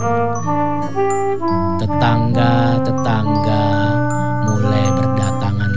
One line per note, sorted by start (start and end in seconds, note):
0.00 0.42 A#3
0.44 0.90 D4
0.93 1.37 G4
1.37 1.83 E4
1.84 2.30 D4
2.30 3.21 C4
3.21 4.58 D4
4.59 5.50 C4